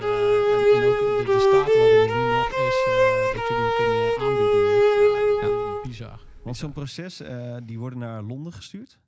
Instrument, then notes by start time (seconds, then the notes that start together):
violin
0.00 G#4
1.25 G4
1.66 A4
2.08 A#4
2.51 C5
3.36 A#4
4.19 G#4